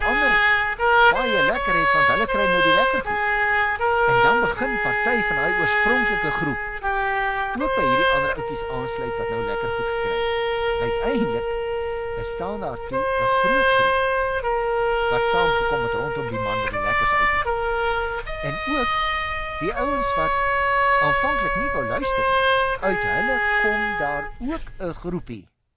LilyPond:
\new Staff \with { instrumentName = "oboe" } { \time 4/4 \tempo 4 = 79 gis'4 ais'8 c''8 cis''4 c''4 | gis'4 ais'4 gis'2~ | gis'4 g'4 c''4 ais'4~ | ais'1~ |
ais'4 c''2 ais'4~ | ais'4. c''8 d''4 ais'4 | dis''2 cis''2~ | cis''4 c''4 gis'2 | }